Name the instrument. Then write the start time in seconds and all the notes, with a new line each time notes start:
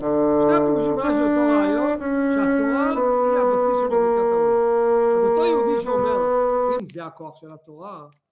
bassoon
0.00 D3
1.02 D4
1.98 C#4
2.94 B3
3.89 A#3
5.84 B3